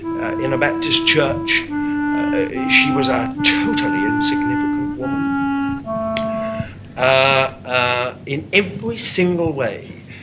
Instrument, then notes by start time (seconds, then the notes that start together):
clarinet
0.00 E4
1.67 D4
2.51 C4
3.34 D4
4.97 C#4
5.83 A3